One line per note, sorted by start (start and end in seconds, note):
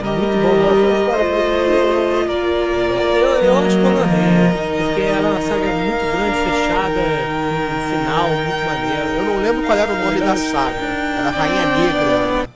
0.00 1.13 G3
0.00 1.18 G4
0.00 1.11 A#4
0.00 2.29 D#5
1.11 2.24 C5
1.17 2.27 A3
1.17 3.39 F4
2.27 3.40 A#3
2.27 11.31 A#4
2.27 3.42 D5
3.39 3.97 F#3
3.39 4.52 A#3
3.39 5.65 D#5
3.99 4.54 F3
4.54 5.68 D#3
4.54 6.24 D#4
5.65 6.78 F5
5.72 6.81 A#3
6.24 6.81 D4
6.80 9.08 D#3
6.80 11.34 D#4
6.80 9.62 G5
9.08 10.77 D#4
9.62 10.19 F5
10.20 12.46 G5
10.79 11.34 D4
11.31 11.90 C4
11.31 12.46 D4
11.31 12.44 D5
11.90 12.46 B3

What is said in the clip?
É muito bom. Qual a Né? sua história preferida do Conan? Pô, eu não- É, Eu, eu acho Conan Rei, porque ela é uma saga muito grande, fechada, com um final muito maneiro. Eu não lembro qual era o É nome da história. saga. Era Rainha Negra.